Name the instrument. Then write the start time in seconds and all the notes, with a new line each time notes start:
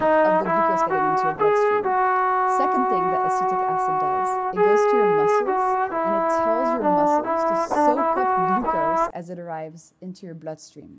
trombone
0.00 D#4
0.45 E4
0.90 F#4
1.39 G#4
1.83 F#4
4.56 G#4
5.46 F#4
5.91 E4
6.81 D4
7.23 E4
7.74 D4
7.96 E4
8.15 F#4
8.65 E4